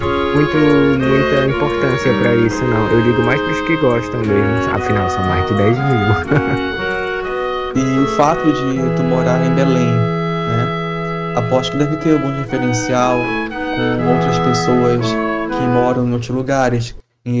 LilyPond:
<<
  \new Staff \with { instrumentName = "oboe" } { \time 4/4 \tempo 4 = 120 cis''2 dis''4 cis''4~ | cis''4 c''2.~ | c''8 cis''4 dis''2 f''8~ | f''8 fis''2 dis''4 e''8~ |
e''8 dis''4 e''2~ e''8~ | e''1~ | e''4 fis''4 gis''4 fis''4 | e''2 cis''4 b'4 | }
  \new Staff \with { instrumentName = "clarinet" } { \time 4/4 gis'4 ais'4 c''4 ais'4~ | ais'4 gis'2.~ | gis'8 fis'2. gis'8~ | gis'8 fis'4 ais'4 b'4.~ |
b'1~ | b'1~ | b'2.~ b'8 a'8 | gis'2 e'2 | }
  \new Staff \with { instrumentName = "clarinet" } { \time 4/4 f'2 fis'4 f'4 | dis'1~ | dis'8 cis'4 b4. ais8 b8~ | b8 cis'4 fis'2 gis'8~ |
gis'8 fis'4 gis'2~ gis'8~ | gis'1~ | gis'4 dis'4 e'4 dis'4 | b2 a4 b4 | }
  \new Staff \with { instrumentName = "double bass" } { \time 4/4 cis'4 ais4 a4 ais8 gis8 | g4 gis2.~ | gis8 ais4 b4 dis4 gis8~ | gis8 ais4 fis4 b4 gis8 |
a8 b4 e2~ e8~ | e1 | e'4 b4 gis8 a8 b4 | e2 a4 gis4 | }
>>